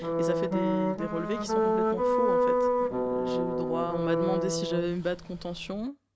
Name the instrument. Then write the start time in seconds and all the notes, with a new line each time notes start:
bassoon
0.00 E3
0.50 F#3
0.97 G#3
1.46 A3
1.95 B3
2.89 B2
3.86 E3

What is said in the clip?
Et ça fait des, relevés qui sont complètement faux, en fait. Euh, j'ai eu droit, on m'a demandé si j'avais une bas contention,